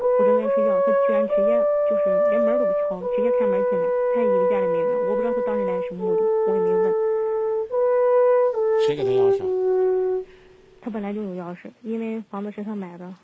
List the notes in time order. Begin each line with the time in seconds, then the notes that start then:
0.00 B4
0.42 C#5
1.29 D5
3.00 B4
5.98 A4
7.70 B4
8.53 A4
8.98 G4
9.39 F#4